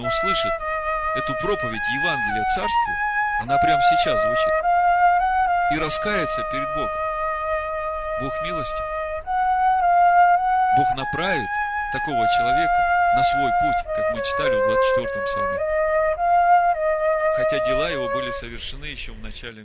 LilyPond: \new Staff \with { instrumentName = "flute" } { \time 4/4 \tempo 4 = 104 e''4 dis''2 gis''4 | fis''8 ais''8 gis''4 f''4 dis''4 | f''4 fis''8 f''8 dis''2~ | dis''1 |
fis''4 f''4 fis''4 gis''4~ | gis''4 f''2. | dis''8 cis''8 c''4 cis''4 dis''4 | f''4 dis''2 cis''4 | }